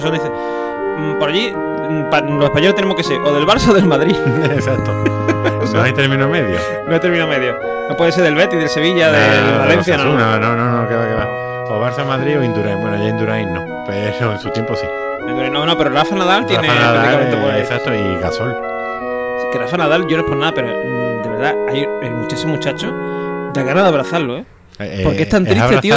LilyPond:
<<
  \new Staff \with { instrumentName = "trumpet" } { \time 4/4 \tempo 4 = 79 ais'2. c''4 | cis''8 c''8 ais'4 gis'2 | dis''4 e''4 fis''4 dis''4 | gis''4 fis''8 e''8 dis''2 |
gis''2 fis''4 e''4 | fis''4 gis''4 fis''4 e''4 | fis''8 e''8 dis''4 cis''4 dis''4 | b'2. ais'4 | }
  \new Staff \with { instrumentName = "horn" } { \time 4/4 f'4 g'2 gis'4~ | gis'4 g'4 dis'2 | c''4 cis''2 b'4~ | b'4 ais'4 b'2~ |
b'2. cis''4 | b'2. cis''4~ | cis''4 b'4 ais'8 gis'8 ais'4 | gis'4 fis'4 gis'4 fis'4 | }
  \new Staff \with { instrumentName = "trombone" } { \time 4/4 d'2 dis'2 | f'4 ais4 c'2 | gis'2 fis'2 | e'8 dis'8 cis'4 fis'2 |
e'2 dis'4 gis'4 | fis'4 e'4 fis'4 gis'4 | fis'2 g'8 gis'8 dis'4~ | dis'2 cis'2 | }
  \new Staff \with { instrumentName = "tuba" } { \time 4/4 ais4 g4 dis4 gis4 | f8 cis8 dis4 gis,2 | gis4 cis'8 b8 ais4 b4 | e4 fis4 b,2 |
e2 b4 cis'4 | dis'4 e'4 dis'4 cis'8 b8 | ais4 b4 e'4 g4 | gis4 dis4 f4 fis4 | }
>>